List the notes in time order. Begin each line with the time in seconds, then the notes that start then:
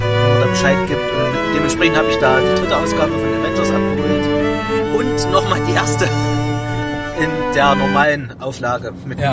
0.00 B3 F#4 B4 D5
0.43 F#3 C#5
0.66 A#4
0.87 B3 B4 D5
1.11 A3
1.30 G#3 E4 E5
1.76 A3 A4 C#5
2.19 G#3 F#4 D5
2.42 F#3
2.62 G#3 E4 B4 E5
2.90 D5
3.08 A3 A4 C#5
3.53 G3
3.96 F#3 D4 D5
4.17 D3
4.41 A3 E5
4.67 C#4
4.82 D3 D4 F#5
6.75 D4
7.14 B3 B4
7.60 G3 G5